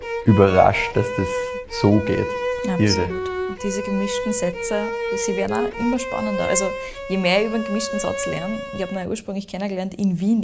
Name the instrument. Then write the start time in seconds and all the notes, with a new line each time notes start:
violin
0.01 A#4
0.27 B4
0.46 C#5
0.71 A#4
0.93 B4
1.68 A#4
1.91 B4
2.86 A#4
3.09 F#4
3.57 B4
4.52 A#4
5.47 G#4
5.72 A#4
5.95 C5
6.93 C#5